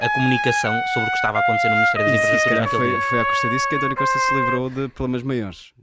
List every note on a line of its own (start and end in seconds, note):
0.00 0.64 G#5
0.64 1.30 F#5
1.34 1.95 F5
1.95 2.61 D#5
2.64 3.96 C#5
3.96 4.62 C5